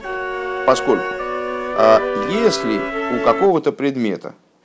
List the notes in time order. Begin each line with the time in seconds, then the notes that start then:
0.00 A#3 F#4 C#5 F#5
1.18 B3 D5
1.74 G4 B4
2.31 C#4 E5
2.90 A4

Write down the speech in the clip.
Поскольку а если у какого-то предмета